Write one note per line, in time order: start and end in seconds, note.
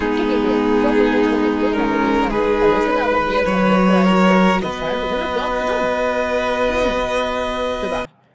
0.00 3.43 G#3
0.00 1.74 B3
0.00 2.28 D#4
0.00 1.72 G#4
1.72 2.32 C#4
1.72 2.30 A#4
2.28 3.47 D#4
2.28 2.86 G#4
2.28 3.45 B4
2.90 4.04 B4
3.45 4.61 F#3
3.45 8.05 F#4
3.45 4.61 C#5
4.04 4.61 A#4
4.61 8.05 B3
4.61 8.05 B4
4.61 8.05 D#5